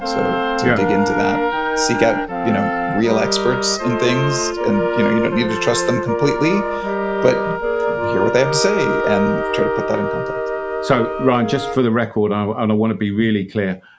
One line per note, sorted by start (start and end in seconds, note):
0.00 0.75 A3
0.00 0.76 C4
0.00 0.75 C5
0.00 1.51 F5
0.75 1.51 A#3
0.75 1.51 D4
0.75 2.27 A#4
1.51 2.27 D#3
1.51 1.89 D#4
1.51 2.27 G5
1.90 2.28 D4
2.27 3.03 F3
2.27 3.04 C4
2.27 3.03 A4
2.27 3.01 F5
3.01 3.79 G3
3.01 3.79 G4
3.01 3.78 A#4
3.01 4.53 D#5
3.78 4.55 A3
3.78 6.83 F4
3.78 4.54 C5
4.56 5.31 A#3
4.56 5.30 A#4
4.56 5.30 D5
5.30 6.06 F3
5.30 6.06 A4
5.30 6.05 C5
6.05 6.44 A#3
6.05 11.76 A#4
6.05 6.81 D5
6.47 6.81 G#3
6.81 7.57 G3
6.81 7.59 G4
6.81 7.58 D#5
7.59 8.34 A#3
7.59 7.97 G#4
7.59 8.34 D5
7.97 8.34 F4
8.34 11.76 D#3
8.34 11.38 G4
8.34 11.38 D#5
11.38 11.77 G#4
11.38 11.76 F5